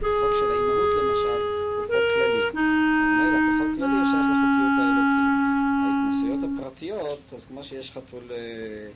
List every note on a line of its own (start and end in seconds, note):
0.01 1.88 G#4
1.88 2.51 A#4
2.53 3.77 D#4
3.77 6.61 C#4